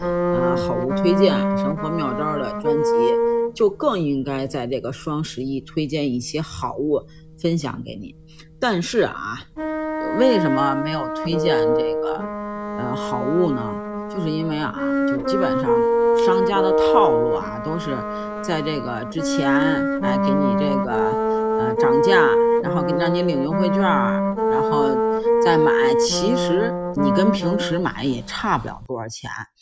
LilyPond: \new Staff \with { instrumentName = "bassoon" } { \time 4/4 \tempo 4 = 69 f4 g4 gis4 ais4 | dis1~ | dis2. dis'4~ | dis'4 dis4 gis2~ |
gis4 cis'8 c'8 ais4 dis4 | gis2 cis'4 g4 | a4 ais4 f4 g4 | a4 ais4 f4 g8 f8 | }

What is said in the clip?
呃好物推荐、生活妙招的专辑，就更应该在这个双十一推荐一些好物分享给你。但是啊。就为什么没有推荐这个呃好物呢？就是因为啊，就基本上商家的套路啊，都是在这个之前，哎，给你这个呃涨价，然后给让你领优惠券，然后再买。其实你跟平时买也差不了多少钱，